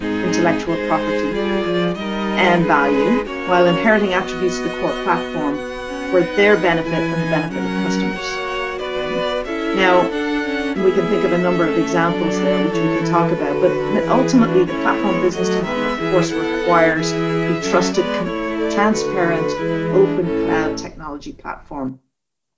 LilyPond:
<<
  \new Staff \with { instrumentName = "violin" } { \time 4/4 \tempo 4 = 92 gis'4 c''4 d''4 dis''4 | b'4 cis''4 dis''2~ | dis''8 fis''2 gis''4 fis''8~ | fis''4. d''4 e''4 fis''8~ |
fis''8 e''2 d''4 cis''8 | b'2~ b'8 cis''4 dis''8 | e''4 fis''4 e''4. d''8 | cis''8 d''8 b'2 a'4 | }
  \new Staff \with { instrumentName = "violin" } { \time 4/4 dis'4 gis'2 ais'4 | gis'4 fis'2.~ | fis'4. b'2 ais'8~ | ais'8 cis''4 b'4 a'4.~ |
a'8 gis'4 a'2~ a'8~ | a'4. gis'8 fis'8 e'4 fis'8 | b'8 gis'8 a'4 gis'4 a'8 b'8 | e'4 fis'4 e'8 d'8 cis'4 | }
  \new Staff \with { instrumentName = "viola" } { \time 4/4 c'4 dis'4 f'4 dis'4~ | dis'4 cis'4 b2~ | b4 cis'8 dis'4 e'8 dis'8 cis'8~ | cis'8 fis'2 e'4 d'8 |
cis'8 b4 cis'4 d'4 e'8~ | e'8 fis'4 e'8 d'8 cis'8 b8 a8 | b8 e'4 dis'8 e'4 cis'8 b8 | a2 gis4 e4 | }
  \new Staff \with { instrumentName = "cello" } { \time 4/4 gis,4 gis4 g8 f8 g4 | gis4 ais4 b2~ | b2~ b8 e4 fis8~ | fis8 ais4 b4 cis'4 d'8~ |
d'8 e'4 a4 fis4 e8~ | e8 d4 e4 a8 gis8 fis8 | gis8 e8 b4 e4 fis8 gis8 | a4 d4 e4 a,4 | }
>>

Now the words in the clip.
intellectual property and value while inheriting attributes of the core platform for their benefit and the benefit of customers. Right? Now, we can think of a number of examples there, which we can talk about, but, but ultimately, the platform business model, of course, requires a trusted, transparent, open cloud technology platform.